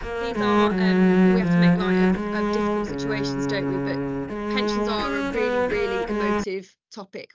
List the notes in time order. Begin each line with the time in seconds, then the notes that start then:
0.02 A#3
0.35 G#3
0.70 F#3
1.43 F3
1.79 F#3
2.16 G#3
2.88 C#3
4.28 G#3
5.02 C#4
5.33 B3
5.72 A#3
6.07 G#3